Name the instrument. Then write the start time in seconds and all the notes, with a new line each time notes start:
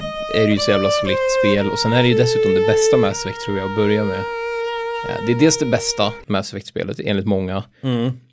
violin
0.00 D#5
0.56 D5
1.05 C5
1.58 A#4
2.10 A4
3.10 A#4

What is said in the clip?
är det ju så jävla solitt spel och sen är det ju dessutom det bästa Mass Effect tror jag att börja med. Det är dels det bästa Mass Effect-spelet enligt många Mm.